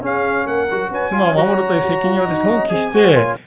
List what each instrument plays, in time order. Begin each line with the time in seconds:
0.00 tuba C#4, trombone C#4, horn G#4, trumpet F5
0.46 tuba A#3, horn A#4, trumpet F#5
0.71 tuba F#3, trombone F#4
0.90 tuba C#4, horn B4, trumpet G#5
1.12 trombone F4, horn C#5
1.34 tuba F#3, trombone F#4, trumpet A#5
1.82 tuba F#4
2.03 tuba F4
2.22 tuba D#4, horn D#5
2.49 tuba C#4
2.68 tuba C4, trombone G#4, trumpet G#5
2.93 tuba G#3, trombone F#4, horn C5
3.12 tuba A#3, trombone F4, horn C#5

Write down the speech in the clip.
妻を守るという責任を放棄して、